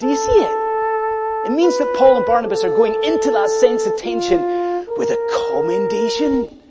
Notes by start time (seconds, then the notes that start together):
0.01 A4
1.61 B4
2.42 A4
4.03 F4
4.87 A#4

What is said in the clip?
Do you see it? It means that Paul and Barnabas are going into that sense of tension with a commendation